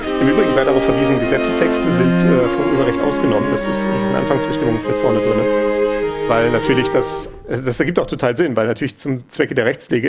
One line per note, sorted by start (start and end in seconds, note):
0.00 0.61 C4
0.00 0.60 D#4
0.00 1.22 G4
0.00 2.41 D#5
0.61 1.22 A#3
0.61 1.22 C#4
1.22 1.82 A3
1.22 2.40 C4
1.22 3.62 F4
1.83 2.39 F3
2.39 2.98 A#3
2.39 3.60 C#4
2.39 4.83 C#5
3.02 3.60 G#3
3.60 4.20 G3
3.60 7.22 D#4
3.60 4.83 A#4
4.22 4.83 D#3
4.83 6.02 G#3
4.83 6.63 G#4
4.83 6.02 C5
6.02 7.22 D#3
6.02 7.22 A#4
6.64 7.24 G4